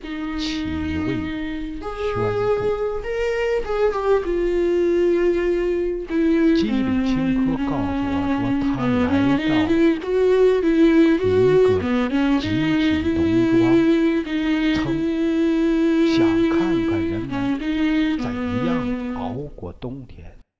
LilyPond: \new Staff \with { instrumentName = "viola" } { \time 4/4 \tempo 4 = 99 dis'2. gis'4~ | gis'4 ais'4 gis'8 g'8 f'4~ | f'2 e'4 c'4~ | c'8 cis'2 b8 cis'8 dis'8 |
e'8 fis'4 e'4 fis'4 b8 | cis'8 dis'4 e'2 dis'8~ | dis'8 e'2.~ e'8~ | e'8 cis'8 dis'4 b2 | }